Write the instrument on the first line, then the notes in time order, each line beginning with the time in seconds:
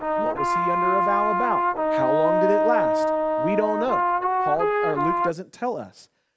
trombone
0.00 D#4
0.36 F4
1.76 D#4
3.89 F4
4.21 F#4
4.59 G#4
4.95 F4